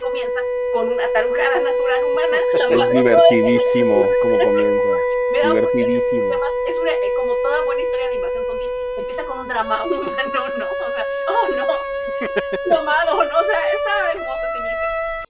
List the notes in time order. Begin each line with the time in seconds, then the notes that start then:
0.00 B4
9.61 C#5
13.02 D5
14.17 E5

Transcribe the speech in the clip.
comienza con una tarujada natural humana. Es divertidísimo cómo comienza. divertidísimo. es una, eh, como toda buena historia de invasión zombie, empieza con un drama humano, ¿no? O sea, oh no, tomado, ¿no? O sea, está hermoso ese inicio.